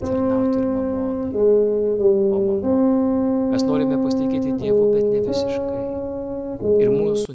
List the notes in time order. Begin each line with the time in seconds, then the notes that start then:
0.01 C4
1.32 G#3
1.98 G3
2.62 C4
4.60 G#3
5.26 C#4
6.62 G#3